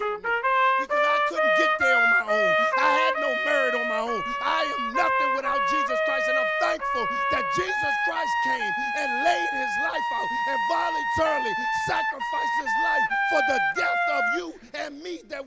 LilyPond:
\new Staff \with { instrumentName = "trumpet" } { \time 4/4 \tempo 4 = 133 gis'8 ais'8 c''4 d''4 dis''4 | f''4 dis''4 c''4 dis''4~ | dis''4 cis''2 c''4 | cis''4 dis''2 cis''4~ |
cis''4 gis''4 ais''4 gis''4~ | gis''2 ais''2~ | ais''4 a''2 ais''4 | a''4 g''4. f''4. | }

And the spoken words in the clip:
for me because I couldn't get there on my own. I had no merit on my own. I am nothing without Jesus Christ, and I'm thankful that Jesus Christ came and laid his life out and voluntarily sacrificed his life for the death of you and me that